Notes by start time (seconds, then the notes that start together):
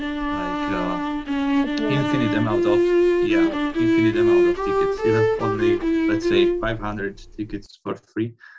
0.00 D4
1.26 C#4
1.66 D4
2.49 F4
3.30 E4
3.52 D4
3.74 E4
4.13 F4
4.56 G4
4.98 A4
5.40 G4
5.58 F4
5.81 E4
6.22 F4